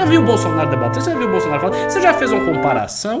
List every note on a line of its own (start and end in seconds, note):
0.00 1.12 A2
0.00 1.12 C4
0.00 1.13 E4
0.00 1.11 A4
1.12 1.67 A3
1.12 1.68 E4
1.12 1.96 A4
1.12 1.69 C5
1.67 2.23 B3
1.67 2.22 D4
1.67 2.25 D5
1.99 2.79 G4
2.22 2.50 C4
2.22 2.79 C4
2.22 2.51 E5
2.51 2.79 D4
2.51 2.79 F5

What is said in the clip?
já viu o Bolsonaro debater? Você já viu o Bolsonaro falar? Você já fez uma comparação?